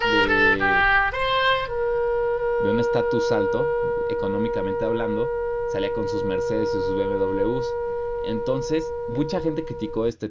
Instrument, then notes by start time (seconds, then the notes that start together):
oboe
0.00 A#4
0.28 A4
0.60 G4
1.12 C5
1.68 A#4